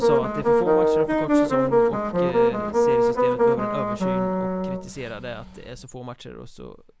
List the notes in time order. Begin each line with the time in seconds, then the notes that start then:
0.00 A#3
0.22 G#3
0.43 A#3
0.64 D#3
1.07 D#4
1.27 D4
1.49 C4
1.70 A#3
1.91 G#3
2.12 F3
2.32 A#3
2.51 G#3
2.72 A#3
3.15 B3
3.38 A#3
3.56 G#3
3.99 F#3